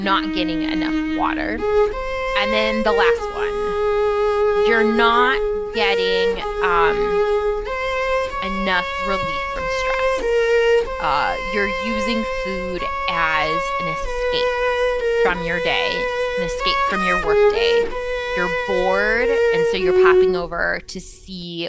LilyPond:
\new Staff \with { instrumentName = "viola" } { \time 4/4 \tempo 4 = 94 dis'2~ dis'8 gis'8 c''4~ | c''8 ais'8 gis'2.~ | gis'4 ais'4 gis'2 | c''4 cis''2 c''4 |
ais'4 c''2. | cis''2 b'4. ais'8 | b'2 cis''8 dis''8 gis'8 ais'8 | b'2 ais'4 fis'4 | }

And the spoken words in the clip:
not getting enough water. And then the last one, you're not getting um, enough relief from stress. Uh, you're using food as an escape from your day, an escape from your workday. You're bored, and so you're popping over to see